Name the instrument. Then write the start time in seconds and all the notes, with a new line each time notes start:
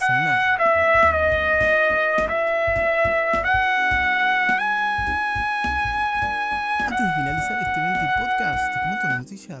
trumpet
0.00 F#5
0.58 E5
1.12 D#5
2.28 E5
3.44 F#5
4.58 G#5
6.90 F#5